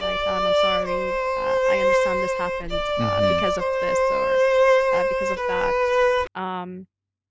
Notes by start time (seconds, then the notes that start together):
0.00 D5
0.85 C5
2.69 D5
3.58 C5
5.36 B4